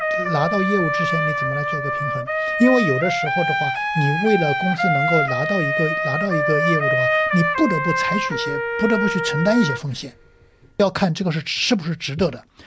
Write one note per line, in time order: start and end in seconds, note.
0.00 0.24 D#5
0.24 2.26 D5
2.26 3.01 D#5
3.01 3.26 F5
3.26 3.75 G5
3.75 4.25 G#5
4.26 4.76 G5
4.77 5.28 F5
5.28 6.28 D#5
6.29 6.80 D5
6.80 7.30 D#5
7.30 7.54 D5
7.54 8.30 C5
8.30 9.82 A#4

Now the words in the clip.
拿到业务之前，你怎么来做一个平衡？因为有的时候的话，你为了公司能够拿到一个拿到一个业务的话，你不得不采取一些，不得不去承担一些风险。要看这个是是不是值得的，